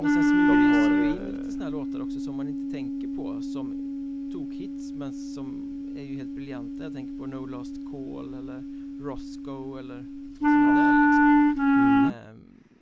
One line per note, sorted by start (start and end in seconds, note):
0.00 1.14 D4
1.14 10.37 C#4
10.40 11.54 D4
11.54 12.10 C#4